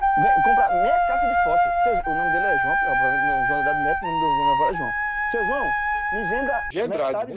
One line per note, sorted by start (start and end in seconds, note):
0.00 0.67 G5
0.67 2.02 F5
2.03 4.02 G5
4.02 4.70 A#5
4.72 6.70 G#5